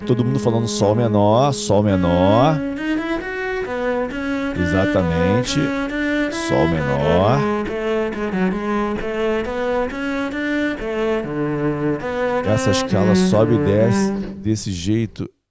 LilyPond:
\new Staff \with { instrumentName = "cello" } { \time 4/4 \tempo 4 = 135 gis1~ | gis16 cis'2 dis'8 e'8 fis'8.~ | fis'16 b4 cis'4 d'4 b8.~ | b16 cis'4 d'4 e'4 b8 a16~ |
a16 gis4 a4 gis8 fis8 gis8.~ | gis16 a4 b4 cis'4 d'8.~ | d'16 a4 d4.~ d16 b4 | c'4 fis4 d4 g4 | }